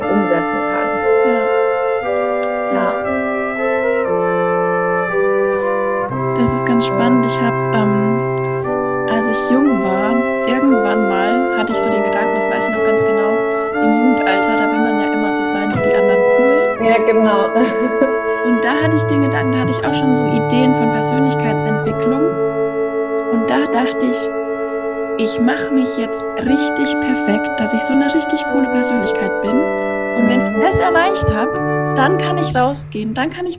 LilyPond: <<
  \new Staff \with { instrumentName = "trumpet" } { \time 4/4 \tempo 4 = 59 f''2. e''4 | d''2 c''2~ | c''8 d''4 e''4 f''4 e''8~ | e''4. f''4 fis''4 e''8~ |
e''8 cis''2. fis''8~ | fis''4. e''2~ e''8~ | e''2 fis''2~ | fis''4 e''4. d''4. | }
  \new Staff \with { instrumentName = "horn" } { \time 4/4 d''4 c''4 d''4. c''8~ | c''4 b'4 g'2~ | g'2~ g'8 f'4 ais'8~ | ais'8 a'2. b'8~ |
b'8 a'2.~ a'8~ | a'1~ | a'1 | b'2 a'2 | }
  \new Staff \with { instrumentName = "trombone" } { \time 4/4 a'2 g'4. a'16 ais'16 | a'4 g'8 f'8 e'2~ | e'8 d'4 c'2 d'8~ | d'8 cis'4 d'2 b8~ |
b8 e'2. d'8~ | d'4. cis'2~ cis'8~ | cis'2 d'2~ | d'2 cis'4 fis'4 | }
  \new Staff \with { instrumentName = "tuba" } { \time 4/4 d'4 a4 b4 c'4 | f4 g4 c2~ | c8 b4 c'4 a4 g8~ | g8 a4 d'2 gis8~ |
gis8 a2 a,4 d8~ | d4. a2~ a8~ | a2 d'4 cis'4 | b8 a8 g4 a4 d4 | }
>>